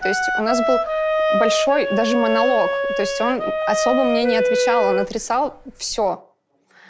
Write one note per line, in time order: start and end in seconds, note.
0.00 0.42 F#5
0.44 0.85 E5
0.85 1.67 D#5
1.67 3.36 C#5
3.38 4.22 D#5
4.22 5.06 B4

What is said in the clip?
То есть у нас был большой даже монолог. То есть он особо мне не отвечал, он отрицал все.